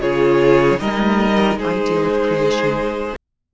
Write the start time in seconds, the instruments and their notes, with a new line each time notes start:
0.00 cello C#3, viola F4, violin G#4 C#5
0.77 cello G3, viola D#4, violin A#4 D#5
1.55 cello G#3, violin G#4 C5